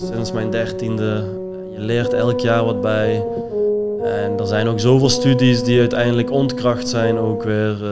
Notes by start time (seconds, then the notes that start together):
0.00 F#3
2.00 B3
3.00 A#3
3.49 G#3
3.99 A#3
5.03 B3
7.00 A#3